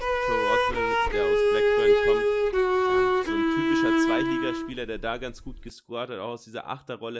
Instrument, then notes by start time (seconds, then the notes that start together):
violin
0.00 B4
0.74 A#4
1.11 G#4
2.52 F#4
3.26 E4